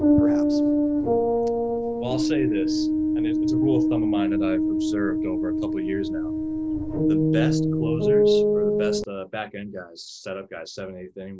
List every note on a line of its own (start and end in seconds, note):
0.00 1.03 D4
1.05 2.08 A#3
2.08 6.95 D#4
6.95 7.98 D#3
7.98 9.01 G#3